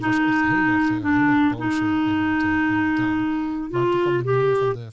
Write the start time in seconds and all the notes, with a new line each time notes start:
0.00 D#4
1.01 D4
1.57 D#4
3.70 F4
4.24 G4